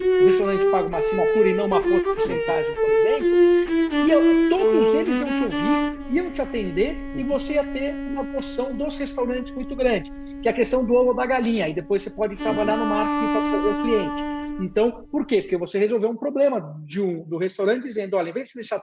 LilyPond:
\new Staff \with { instrumentName = "viola" } { \time 4/4 \tempo 4 = 131 fis'4 g'4 a'4.~ a'16 g'16 | f'8 g'16 a'16 ais'4 a'4 f'4 | e'8 d'8 e'4 a4 b8 cis'8 | d'4 cis'2.~ |
cis'1~ | cis'1~ | cis'2. d'4~ | d'1 | }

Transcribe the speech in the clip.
o restaurante paga uma assinatura e não uma porcentagem, por exemplo, e eu, todos eles iam te ouvir, iam te atender e você ia ter uma adoção dos restaurantes muito grande, que é a questão do ovo da galinha, e depois você pode trabalhar uhum. no marketing para trazer o cliente. Então, por quê? Porque você resolveu um problema de um, do restaurante dizendo, olha, em vez de deixar